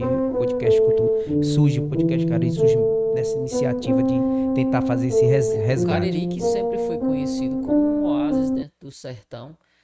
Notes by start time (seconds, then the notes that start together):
0.00 C4
0.32 B3
0.62 A3
1.26 D3
1.94 E3
2.56 A3
3.51 B3
3.86 C4
5.09 A3
5.75 F3
6.40 A#3
7.01 C4
7.67 D4
8.30 C4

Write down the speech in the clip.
E o podcast cultura, surge, o podcast Cariri surge nessa iniciativa de tentar fazer esse res, O resgate. Cariri que sempre foi conhecido como um oásis dentro do sertão.